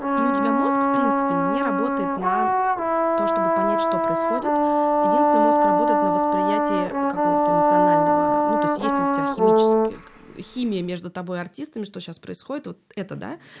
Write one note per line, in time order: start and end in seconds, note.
0.00 2.20 C#4
2.22 2.77 F#4
2.77 4.42 E4
4.42 6.90 D4
6.90 7.14 C#4
7.14 8.79 D4
8.81 9.36 C#4
9.36 9.91 A3